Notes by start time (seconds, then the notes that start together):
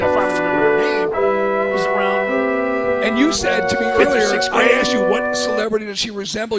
0.00 B3 D4 F#4 B4
0.58 A3
1.12 G3 E4 B4 E5
1.70 F#4
2.27 C4 G4
2.84 B3
3.37 A#3 F#4 C#5 F#5
4.52 B3 B4 D5